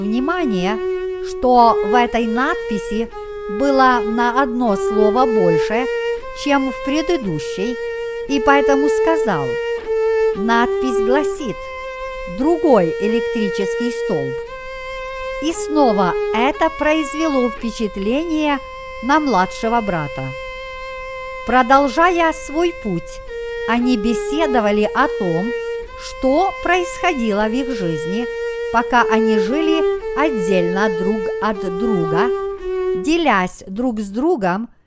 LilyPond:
\new Staff \with { instrumentName = "viola" } { \time 4/4 \tempo 4 = 58 fis'4. gis'8 ais'4 gis'4~ | gis'8 g'8 a'8 ais'8 c''4 ais'4 | a'4 ais'8 a'8 g'4 c''4 | ais'2 c''4 gis'4 |
cis''4 c''2.~ | c''2~ c''8 ais'8 gis'4 | ais'4 c''4. ais'4. | a'8 g'8 a'4. g'4 fis'8 | }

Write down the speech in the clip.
внимание, что в этой надписи было на одно слово больше, чем в предыдущей, и поэтому сказал, надпись гласит «Другой электрический столб». И снова это произвело впечатление на младшего брата. Продолжая свой путь, они беседовали о том, что происходило в их жизни, пока они жили отдельно друг от друга, делясь друг с другом